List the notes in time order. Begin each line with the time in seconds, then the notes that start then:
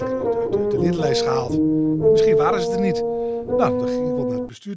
0.00 C4
0.24 A#3
0.51 G#3
0.77 F3
0.98 A#3
1.49 D#3
2.00 A3
2.47 A#3
3.48 B3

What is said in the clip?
ik al uit, de, ledenlijst gehaald. Misschien waren ze er niet. Nou, dan ging ik wel naar het bestuur